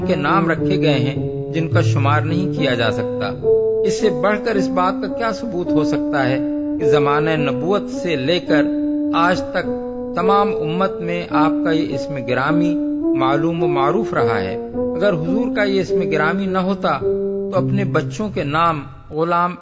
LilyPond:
\new Staff \with { instrumentName = "tuba" } { \time 4/4 \tempo 4 = 106 fis8 e8 d4 cis4 a,4 | d8 c'8 b4 a4 b4 | c'4 cis'4 d'2 | a4 b4 cis'4 d'4~ |
d'8 cis'8 b4 a2 | d'4 cis'4 d'4 e'4 | f'4 ais4 b4 c'4 | g4 fis4 g4 c4 | }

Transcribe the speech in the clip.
کے نام رکھے گئے ہیں جن کا شمار نہیں کیا جا سکتا۔ اس سے بڑھ کر اس بات کا کیا ثبوت ہو سکتا ہے کہ زمانہ نبوت سے لے کر آج تک تمام امت میں آپ کا یہ اسم گرامی معلوم و معروف رہا ہے۔ اگر حضور کا یہ اسم گرامی نہ ہوتا تو اپنے بچوں کے نام غلام